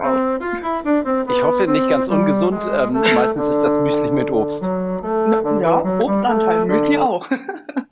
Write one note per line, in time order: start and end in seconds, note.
0.02 0.40 C4
0.40 0.61 F4
0.62 0.83 E4
0.84 1.04 D4
1.04 1.25 C4
1.26 1.66 B3
1.66 2.07 C4
2.09 2.50 G3
2.50 2.91 G#3
2.92 3.34 A3
3.35 4.60 D3
4.60 5.01 F#3
5.01 5.43 A3
5.43 5.62 D3
5.62 5.82 E3
5.83 6.04 F#3
6.06 6.26 G3
6.26 6.67 A3
6.67 7.06 D3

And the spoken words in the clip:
aus? Ich hoffe nicht ganz ungesund. Ähm, meistens ist das Müsli mit Obst. Na, ja, Obstanteil, Müsli auch.